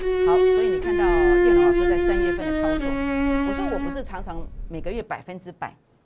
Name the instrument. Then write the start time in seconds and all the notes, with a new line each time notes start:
viola
0.00 F#4
0.83 F4
2.40 D#4
2.79 C#4